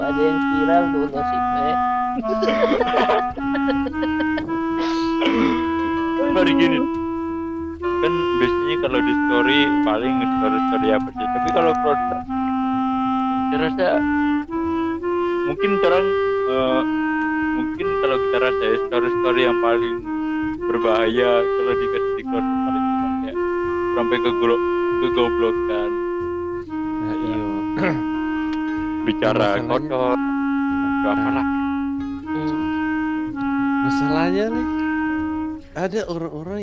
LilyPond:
\new Staff \with { instrumentName = "clarinet" } { \time 4/4 \tempo 4 = 54 cis'4 b4 a8 b8 cis'8 dis'8 | e'2. f'4 | d'4 c'4 b4 c'4~ | c'8 d'8 e'8 f'8 g'4 dis'4 |
g'4 f'4 dis'8 f'8 g'4 | c'4 f'2. | dis'2. cis'4~ | cis'4 dis'4 cis'4 dis'4 | }